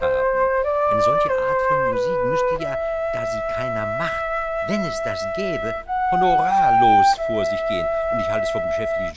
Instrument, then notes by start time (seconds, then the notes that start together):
flute
0.00 C5
0.63 D5
1.28 C5
1.92 B4
2.58 E5
5.85 F#5
6.50 G5
7.17 E5